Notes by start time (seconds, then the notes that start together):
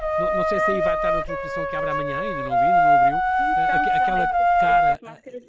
0.00 D#5
1.27 C#5
2.49 F5
3.09 F#5
4.32 F5